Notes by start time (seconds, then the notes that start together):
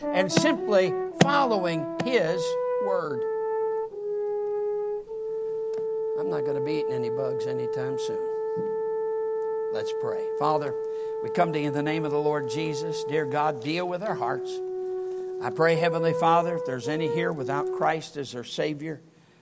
0.01 D4
0.29 E4
0.56 F#4
1.11 E4
2.25 B4
3.06 A4
3.91 G#4
5.06 A4
14.04 F#4
15.70 B4
16.82 A#4
17.37 F#4